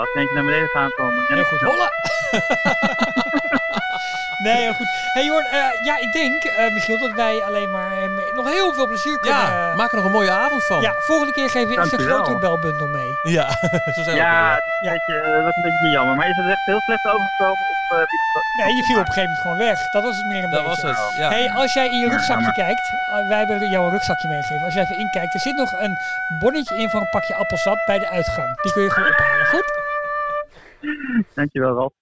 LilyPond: \new Staff \with { instrumentName = "trumpet" } { \time 4/4 \tempo 4 = 63 b'4 d''4 e''2 | fis''2 e''4. d''8~ | d''1~ | d''2 e''2 |
f''4 g''2 a''4 | fis''1~ | fis''1 | e''2 d''2 | }